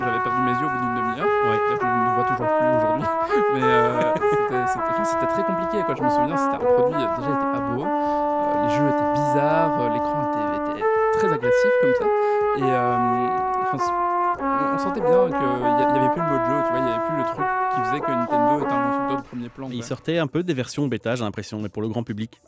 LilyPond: \new Staff \with { instrumentName = "trombone" } { \time 4/4 \tempo 4 = 100 fis'2 gis'4 fis'4 | dis'4 e'8 gis'8 a'8 dis'8 gis'8 fis'8 | e'2 d'8 cis'8 b8 e'8 | cis'4 d'2.~ |
d'2 a'4 b'4 | gis'4 fis'2 f'4 | cis'4 b8 cis'8 d'4 e'4~ | e'4 fis'4 e'8 d'8 cis'4 | }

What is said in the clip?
J'avais perdu mes yeux au bout d'une demi-heure. Ouais. D'ailleurs, je ne vois toujours plus aujourd'hui. Mais euh, c'était- très compliqué. Quoi. Je me souviens, c'était un produit, euh, déjà, il était pas beau. Euh, les jeux étaient bizarres. L'écran était, était très agressif comme ça. Et enfin, on, on sentait bien qu'il n'y avait plus le mojo. Tu vois, il n'y avait plus le truc qui faisait que Nintendo était un constructeur de premier plan. Ils quoi. sortaient un peu des versions bêta, j'ai l'impression, mais pour le grand public.